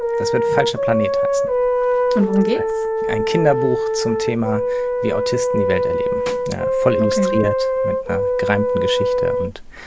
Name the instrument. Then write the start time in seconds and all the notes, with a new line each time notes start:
horn
0.00 A#4
0.75 C#5
1.47 B4
2.19 A4
4.42 B4
6.57 C5
8.05 B4